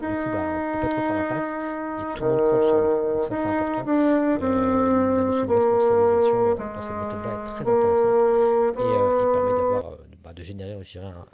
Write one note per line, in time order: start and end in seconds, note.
0.00 2.18 D#4
2.19 3.28 D#3
3.30 3.84 D#4
3.85 4.39 D4
4.40 5.47 C4
5.47 6.56 A#3
6.58 7.64 G#3
7.64 8.73 A#3
8.74 9.81 B3